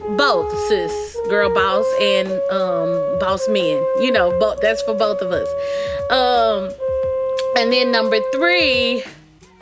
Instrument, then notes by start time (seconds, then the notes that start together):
horn
0.00 G#4
1.14 A#4
1.68 C5
2.26 C#5
3.38 C5
4.53 C#5
6.79 C5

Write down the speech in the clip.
both, sis, girl boss and um, boss men. You know, both that's for both of us. Um, and then number three,